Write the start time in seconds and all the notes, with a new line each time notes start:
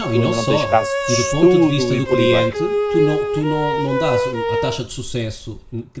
0.00 C#5
2.05 C5
2.53 G#4
3.42 A#4
3.88 B4
4.33 A#4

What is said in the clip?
não, tu e não, não só. tens caso de E do ponto de vista do cliente, tu não, tu não, não dás a taxa de sucesso que